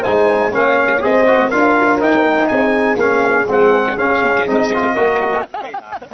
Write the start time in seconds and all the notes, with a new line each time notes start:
0.00 G#3 D#4 C5 G#5
0.51 A#3 C#4 C#5 F5
0.99 C4 G#4 C5 D#5
1.26 F#4
1.48 D4 F4 A#4 F5
1.99 D#4 G5
2.47 C4 G#4 G#5
2.96 A#3 C#4 F5
3.47 G#3 C4 F#5
3.97 C#4 F5
4.47 C4 D#4 D#5
4.74 F4
4.93 A#3 F#4 A#4